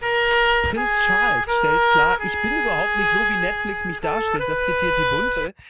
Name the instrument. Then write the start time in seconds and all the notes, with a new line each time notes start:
oboe
0.01 A#4
0.75 G#4
1.47 A#4
2.19 G#4
4.02 A4
4.39 B4